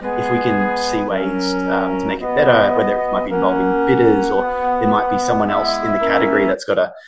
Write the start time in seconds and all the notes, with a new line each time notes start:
0.00 G#3 B3 G#4 B4
1.08 F#3 C#4 F#4 A#4
2.19 B3 D#5
3.28 A#3 C#4 F#5
4.34 B3
5.45 G#3 E4 E5
5.98 A#3 C#4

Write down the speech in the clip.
if we can see ways um, to make it better, whether it might be involving bitters or there might be someone else in the category that's got a,